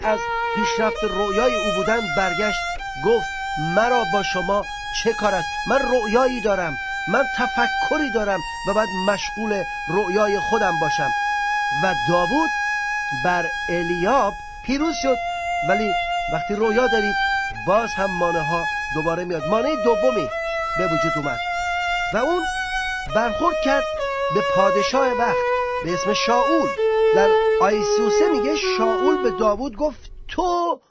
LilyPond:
\new Staff \with { instrumentName = "violin" } { \time 4/4 \tempo 4 = 65 ais'4 dis''4 f''4 g''4~ | g''4 gis''2 g''4~ | g''4 ais''4 gis''2~ | gis''1 |
f''2 g''4 gis''4~ | gis''4 dis''4 e''4 f''4 | fis''4 dis''4 cis''4 b'4 | cis''4 a'4 gis'4 fis'4 | }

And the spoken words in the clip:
از پیشرفت رویای او بودن برگشت گفت مرا با شما چه کار است؟ من رویایی دارم من تفکری دارم و باید مشغول رویای خودم باشم. و داوود بر الیاب پیروز شد. ولی وقتی رویا دارید باز هم مانه ها دوباره میاد. مانع دومی به وجود اومد. و اون برخورد کرد به پادشاه وقت به اسم شاول. در آیسوسه میگه شاول به داوود گفت تو